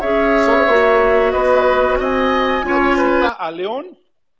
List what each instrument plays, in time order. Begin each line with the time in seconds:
0.00 bassoon C#4, clarinet G#4, oboe C#5, flute E5
0.67 bassoon A#3, clarinet F#4
1.31 bassoon B3, oboe B4, flute D#5
1.99 bassoon C4, oboe D#5, flute G#5
2.62 bassoon C#4, clarinet F4, oboe C#5
2.97 oboe B4